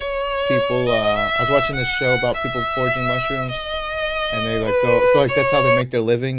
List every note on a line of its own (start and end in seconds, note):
0.00 0.86 C#5
0.86 1.15 D#5
1.15 1.72 E5
1.72 2.31 F#5
2.34 3.48 E5
3.48 4.64 D#5
4.65 5.23 B4
5.28 5.81 C#5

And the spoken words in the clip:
people uh I was watching this show about people foraging mushrooms and they like go so like that's how they make their living.